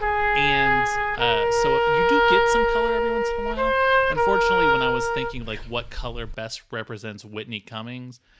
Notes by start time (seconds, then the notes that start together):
0.00 G#4
1.18 A#4
3.56 C5
4.15 A#4